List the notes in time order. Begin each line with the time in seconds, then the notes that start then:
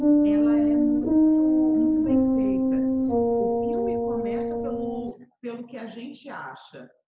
0.00 D4
1.06 D#4
2.08 C4
3.09 A#3